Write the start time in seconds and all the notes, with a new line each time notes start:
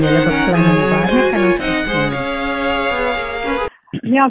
0.00 D#3 D#4 C5 F#5
0.27 C#4 A#4
0.50 F3 G#4 C#5 G#5
0.77 F#3
1.05 G#3 F#4 C5
1.29 A#3 F4 C#5
1.57 C4 D#4 D#5 F#5
1.85 G#3 G#4 C5
2.09 C#4 C#5 F5
2.89 B3
3.15 A#3
3.44 C#4 B4
3.56 G#4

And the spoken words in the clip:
julle beplanning? Waarna kan ons uitsien? Ja,